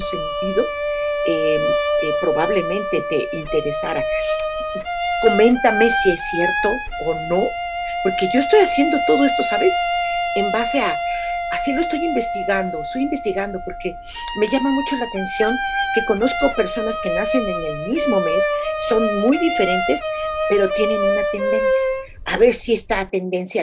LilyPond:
\new Staff \with { instrumentName = "violin" } { \time 4/4 \tempo 4 = 87 d''1~ | d''4 dis''2 f''4 | g''4 gis''4 f''2~ | f''1~ |
f''1~ | f''8 ais''4. g''4. f''8 | dis''2 d''4 dis''4 | f''4 dis''4 d''4 c''4 | }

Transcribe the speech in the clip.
sentido, probablemente te interesara. Coméntame si es cierto o no, porque yo estoy haciendo todo esto, ¿sabes? En base a, así lo estoy investigando, estoy investigando porque me llama mucho la atención que conozco personas que nacen en el mismo mes, son muy diferentes, pero tienen una tendencia. A ver si esta tendencia